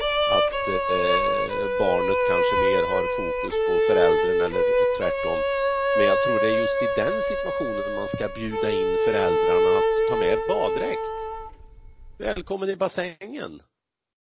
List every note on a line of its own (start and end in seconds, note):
0.00 0.50 D5
0.51 1.49 C#5
1.49 3.49 B4
3.50 4.50 A4
4.51 5.00 B4
5.00 8.49 C#5
8.49 11.49 A4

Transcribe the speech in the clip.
att eh, barnet kanske mer har fokus på föräldern eller tvärtom. Men jag tror det är just i den situationen man ska bjuda in föräldrarna att ta med baddräkt. Välkommen i bassängen.